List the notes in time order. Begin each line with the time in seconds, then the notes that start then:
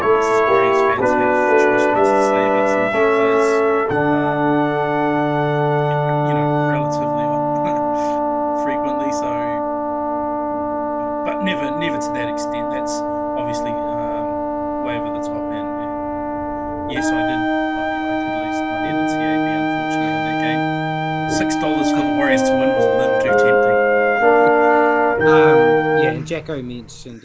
0.00 A3 E4 A4 C#5
0.46 A#3 G4
0.99 B3 D4 F#4 B4
1.47 A3
1.94 G3 B4 E5
2.91 A3 C#4 A4
3.89 D3 D4 F#5
6.76 A#3 A#4 F5
16.93 D#4 G5
18.85 D#3
21.31 D#4
21.78 D4
22.26 C4 C5
22.75 A#3
23.26 G#3 F5
24.19 A#3 D4 A#4
25.18 D#3 A#3 G5